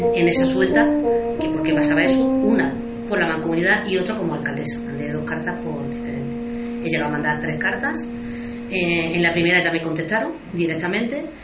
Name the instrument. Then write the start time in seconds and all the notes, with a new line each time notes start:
tuba
0.00 A#3
0.35 C4
0.71 D4
1.03 A#3
1.38 D#4
1.70 D4
2.03 C4
2.68 A#3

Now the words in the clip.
en esa suelta, que por qué pasaba eso, una por la mancomunidad y otra como alcaldesa. Mandé dos cartas por diferentes. He llegado a mandar tres cartas. Eh, en la primera ya me contestaron directamente.